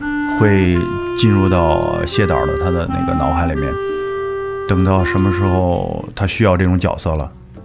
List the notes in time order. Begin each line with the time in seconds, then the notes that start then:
0.00 D4
0.72 F4
2.11 G4
2.86 C4
3.53 G4
4.95 F4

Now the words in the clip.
会进入到谢导的他的那个脑海里面，等到什么时候他需要这种角色了，